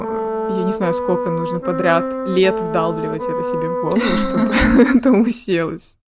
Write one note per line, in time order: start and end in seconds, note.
0.00 0.79 A3
0.79 1.59 B3
1.61 2.41 C4
2.41 3.17 A3
3.17 3.97 B3
3.99 4.79 C4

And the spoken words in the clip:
я не знаю, сколько нужно подряд лет вдалбливать это себе в голову, чтобы это уселось.